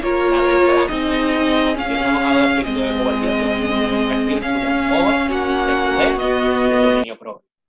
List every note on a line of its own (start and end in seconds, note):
0.00 0.88 A#3
0.00 0.88 F4
0.00 0.88 A#4
0.00 0.87 C#5
0.87 1.76 C4
0.87 1.74 D#4
0.87 5.28 G#4
0.87 1.76 D#5
1.74 2.62 C#4
1.74 2.65 C#4
1.74 2.63 F5
2.63 4.42 G#3
2.63 4.41 C4
2.63 4.40 D#5
4.41 6.17 C#4
4.41 5.30 C#4
4.41 5.30 F5
5.28 6.14 A#3
5.28 7.04 F#4
5.28 6.18 F#5
6.14 7.03 B3
6.14 7.04 D#5
6.21 7.04 B3